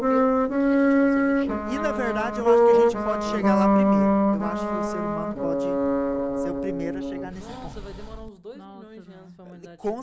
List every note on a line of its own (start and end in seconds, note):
0.00 0.48 C4
0.48 1.45 C#4
1.48 2.43 G#3
2.43 2.91 A#3
2.92 3.40 G#3
3.40 4.37 G3
4.38 5.34 G#3
5.34 7.28 C#3